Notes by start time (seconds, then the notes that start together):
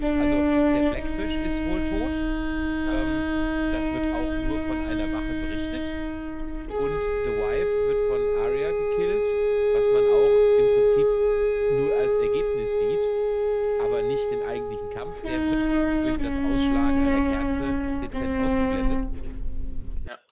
0.00 D4
0.96 D#4
6.69 G#4
15.23 D#4
16.18 C#4
18.13 C4